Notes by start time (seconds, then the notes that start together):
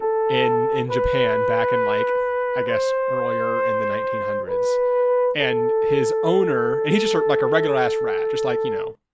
0.00 A4
0.88 B4
2.67 C5
4.47 B4
5.38 A4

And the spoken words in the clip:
in in Japan back in like I guess earlier in the 1900s. And his owner, and he's just like a regular ass rat, just like, you know,